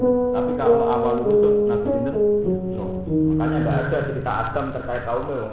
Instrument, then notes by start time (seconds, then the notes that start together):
tuba
0.00 B3
0.63 A#3
1.23 G#3
1.85 C#4
2.13 G#3
2.45 F#3
3.06 D#3
3.67 C#3